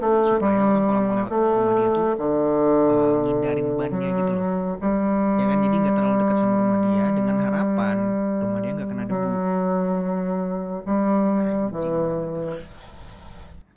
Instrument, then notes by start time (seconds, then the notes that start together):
bassoon
0.00 A3
0.40 G3
1.29 A3
2.17 D3
3.90 F#3
4.80 G3
9.09 F#3
10.85 G3
11.71 E3